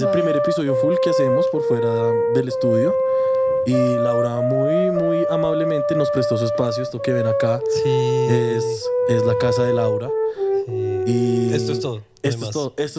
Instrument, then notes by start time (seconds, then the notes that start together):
horn
0.00 D5
0.65 C5
1.54 A#4
2.48 C5
3.70 D5
4.33 D#5
4.94 D5
6.96 C#5
7.58 A4
8.80 B4
10.05 A4
10.36 G4
10.67 F#4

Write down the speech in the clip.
el primer episodio full que hacemos por fuera del estudio. Y Laura muy, muy amablemente nos prestó su espacio. Esto que ven acá Sí. es, es la casa de Laura. Sí. Y Esto es todo. Esto es todo. Esto